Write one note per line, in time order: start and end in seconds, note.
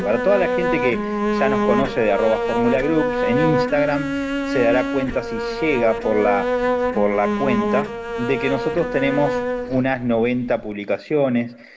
0.00 0.92 B3
0.93 1.85 G#3
1.87 2.79 A#3
2.80 3.68 B3
3.68 5.07 C#4
5.10 6.02 A#3
6.02 6.94 B3
6.94 7.85 G#3
7.85 8.77 A#3
8.79 9.71 B3